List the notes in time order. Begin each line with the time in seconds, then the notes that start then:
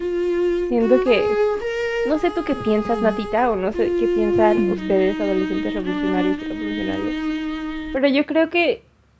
0.00 F4
0.81 F#4
1.06 G#4
1.60 A#4
2.11 G#4
3.74 F4
4.77 D#4
5.85 D4
6.37 D#4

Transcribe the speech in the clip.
Siento que no sé tú qué piensas, Natita, o no sé qué piensan ustedes, adolescentes revolucionarios y revolucionarias. Pero yo creo que,